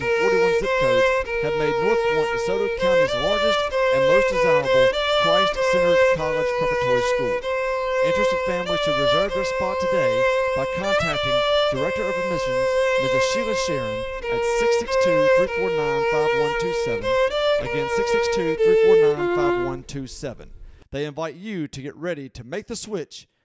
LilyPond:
\new Staff \with { instrumentName = "violin" } { \time 4/4 \tempo 4 = 97 ais'4 c''4 ais'2~ | ais'8 c''8 d''4 c''4 b'8 c''8 | d''4 c''4 b'2 | c''2 d''4 c''4~ |
c''4. d''16 e''16 d''4 c''4~ | c''2. ais'4 | c''4 ais'2~ ais'8 c''8 | d''8 ais'4. a'4 f'4 | }